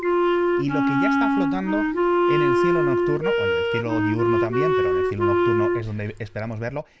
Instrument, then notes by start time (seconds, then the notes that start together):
clarinet
0.00 F4
0.65 C#4
1.62 D#4
1.93 F4
3.20 A#4
3.85 D#4
4.15 F4
4.49 F#4
5.17 F4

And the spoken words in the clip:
Y lo que ya está flotando en el cielo nocturno, o en el cielo diurno también, pero en el cielo nocturno es donde esperamos verlo,